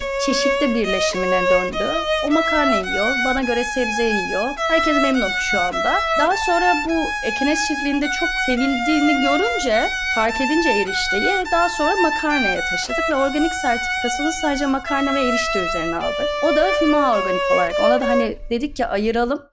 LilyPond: \new Staff \with { instrumentName = "violin" } { \time 4/4 \tempo 4 = 105 cis''4. dis''8 cis''4 dis''4 | e''4 fis''4 gis''2 | e''4 fis''4 e''4 a''4 | gis''2 fis''4 f''4~ |
f''4 fis''4 a''4 fis''4 | a''4. g''8 fis''8 e''8 fis''4~ | fis''2 e''2 | d''2 cis''4 d''8 cis''8 | }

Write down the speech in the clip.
çeşitli birleşimine döndü. O makarna yiyor. Bana göre sebze yiyor. Herkes memnun şu anda. Daha sonra bu Ekenes çiftliğinde çok sevildiğini görünce fark edince erişteyi daha sonra makarnaya taşıdık ve organik sertifikasını sadece makarna ve erişte üzerine aldık. O da Hüma organik olarak. Ona da hani dedik ki ayıralım.